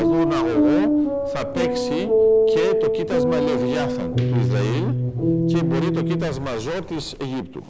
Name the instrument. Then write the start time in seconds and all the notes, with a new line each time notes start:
tuba
0.00 E4
0.54 D4
1.03 C#4
1.55 B3
2.05 A3
3.09 B3
4.14 B2
5.19 E3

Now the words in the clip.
αυτόν τον αγωγό θα παίξει και το κοίτασμα Λεβιάθαν του Ισραήλ και μπορεί το κοίτασμα Ζω της Αιγύπτου.